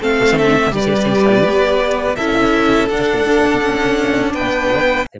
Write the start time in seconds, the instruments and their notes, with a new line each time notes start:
0.00 cello A3, viola C4, violin A4 F5
0.38 violin E5
0.70 cello G3, viola G4, violin B4 D5
1.43 cello B3
2.16 cello C#4, viola E4, violin A4 E5
2.89 cello D4, viola D4, violin F#5
3.62 cello C#4
4.34 cello B3, violin B4 G5